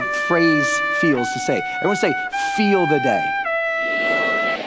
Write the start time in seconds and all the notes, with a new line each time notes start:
0.00 D5
1.16 F#5
2.32 G5
3.44 E5